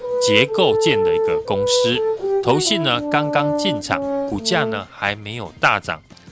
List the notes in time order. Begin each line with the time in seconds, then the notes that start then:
0.00 B4
0.47 A4
1.45 B4
1.93 A4
2.19 G4
2.43 F#4
2.65 E4
2.91 D4
3.85 C#4
4.34 A3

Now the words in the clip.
结构件的一个公司。投信呢刚刚进场，股价呢还没有大涨。